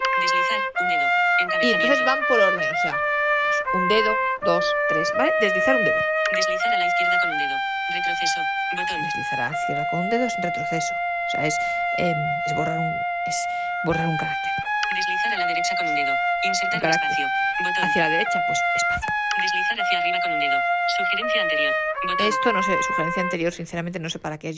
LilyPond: \new Staff \with { instrumentName = "trumpet" } { \time 4/4 \tempo 4 = 82 c''4 f''4 dis''4 d''8 dis''16 f''16 | d''4 c''4 d''4 dis''4~ | dis''4 f''4 g''2 | gis''4 f''2.~ |
f''2. g''4 | gis''4 f''2 g''4 | gis''4 f''4 gis''4 f''4~ | f''4 dis''4 cis''8 c''4. | }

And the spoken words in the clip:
Deslizar. Un dedo. Y entonces van por orden, o sea, pues un dedo, dos, tres, ¿vale? Deslizar un dedo. Deslizar a la izquierda con un dedo. Retroceso. Botón. Deslizar a la izquierda con un dedo es retroceso. O sea, es, em, es borrar un es borrar un carácter. Deslizar a la derecha con un dedo. Insertar Un un espacio. Botón. Hacia la derecha, pues espacio. Deslizar hacia arriba con un dedo. Sugerencia anterior. Botón. Esto no sé, sugerencia anterior, sinceramente no sé para qué es.